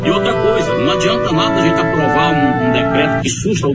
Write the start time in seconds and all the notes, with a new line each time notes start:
0.00 G3 G4 B4 E5
0.32 A3
0.65 B3 F#4 D5
1.29 C#4 E4 A4 E5
1.95 D4 F#5
2.55 A3 C#4 E5
2.89 G4